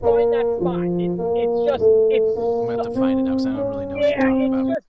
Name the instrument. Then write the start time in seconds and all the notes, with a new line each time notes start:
tuba
0.02 A#3
0.59 F3
1.18 A#3
1.79 A3
2.36 A#3
2.95 C4
3.54 C#4
4.16 C4